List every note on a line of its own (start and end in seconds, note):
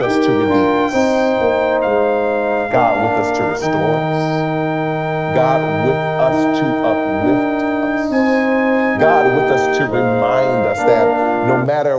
0.00 0.47 D#4
0.00 0.46 G4
0.00 0.91 A#4
0.00 1.79 G5
0.47 0.91 D4
0.47 0.92 F4
0.91 1.38 C4
0.91 2.69 D#4
0.91 2.70 C5
1.40 1.85 A#3
1.81 2.72 G#3
1.81 3.60 F5
2.69 3.61 A#3
2.69 3.58 D4
2.69 8.09 A#4
3.61 6.29 D#3
3.61 10.76 D#4
3.61 8.09 G5
6.29 7.18 D#4
7.20 8.09 D4
8.09 8.97 C4
8.09 8.96 C5
8.09 8.99 G#5
8.96 9.87 A#3
8.96 9.85 G4
8.96 9.88 G5
9.89 10.78 G#3
9.89 10.76 C5
9.89 11.66 F5
10.76 11.66 A#3
10.76 11.66 D4
10.76 11.20 A#4
11.20 11.65 F4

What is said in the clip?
us to redeem us. God with us to restore us. God with us to uplift us. God with us to remind us that no matter